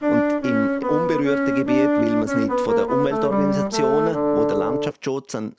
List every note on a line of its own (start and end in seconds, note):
0.01 0.41 D4
0.41 0.81 C#4
0.81 1.22 B3
1.23 1.65 C#4
1.65 2.25 D4
2.25 2.46 C#4
2.48 2.67 B3
2.67 2.87 A#3
2.87 3.07 B3
3.10 3.29 A3
3.29 3.70 G3
3.71 4.11 A3
4.11 4.91 D3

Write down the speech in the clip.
Und im unberührten Gebiet will man es nicht von den Umweltorganisationen, wo der Landschaftsschutz an